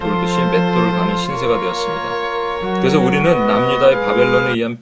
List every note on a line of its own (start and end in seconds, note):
0.00 1.29 F3
0.00 2.61 F4
0.00 1.28 A4
0.00 1.28 C5
1.28 2.60 A#3
1.28 3.27 A#4
1.28 3.24 C#5
2.61 3.26 F#3
2.61 3.92 F#4
3.25 3.91 B3
3.25 4.54 B4
3.25 3.90 D#5
3.90 4.54 G#3
3.90 4.54 G#4
3.90 4.54 F5